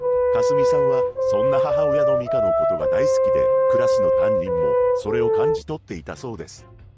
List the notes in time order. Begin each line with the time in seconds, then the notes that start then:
0.00 B4
1.15 C5
1.68 D5
2.25 E5
2.80 C5
4.45 B4
5.04 A4